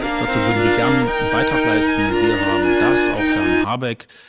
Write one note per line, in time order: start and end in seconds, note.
0.00 0.27 A#3
0.00 0.28 D4
0.00 3.64 A#4
0.00 1.06 F5
0.27 0.53 C4
0.27 0.55 D#4
0.55 0.81 D4
0.55 0.79 F4
0.79 1.06 A#3
0.79 1.06 D4
1.06 2.10 D#4
1.06 2.09 D#4
1.06 1.85 G5
1.86 2.12 G#5
2.09 3.16 D4
2.09 2.35 F4
2.09 2.63 A#5
2.35 2.48 D#4
2.49 3.14 F4
2.63 3.15 G#5
3.14 3.41 D#4
3.14 3.64 D#4
3.14 3.39 G5
3.39 3.64 F4
3.39 3.64 G#5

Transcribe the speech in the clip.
Dazu würden wir gern einen Beitrag leisten. Wir haben das auch Herrn Habeck